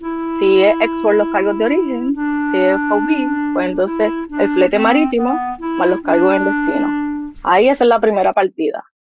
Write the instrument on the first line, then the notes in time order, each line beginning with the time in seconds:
clarinet
0.00 E4
2.12 D4
3.83 E4
4.29 D4
4.70 C4
5.14 B3
5.58 E4
6.03 D4